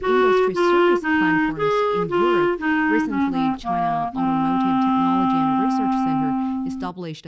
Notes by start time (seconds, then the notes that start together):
0.01 F#4
0.52 F4
1.00 D#4
1.55 G#4
2.08 F4
2.58 D#4
3.07 C#4
3.30 C4
3.63 A#3
4.12 C4